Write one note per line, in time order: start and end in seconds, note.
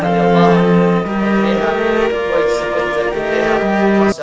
0.00 1.03 F3
0.00 1.05 C4
0.00 1.05 A4
0.00 0.53 F5
0.53 2.09 D#5
1.04 1.56 G3
1.04 2.10 G4
1.04 4.12 A#4
1.60 2.10 A3
2.10 3.13 A#3
2.10 3.11 F4
2.10 3.14 D5
3.11 3.61 A3
3.11 4.12 G4
3.11 4.12 D#5
3.61 4.12 G3